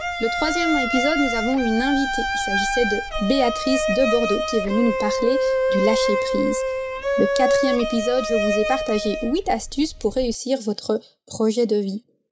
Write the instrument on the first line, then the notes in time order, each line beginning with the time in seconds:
violin
0.00 F5
1.57 G5
3.11 D#5
4.68 C5
7.01 C#5
7.79 D#5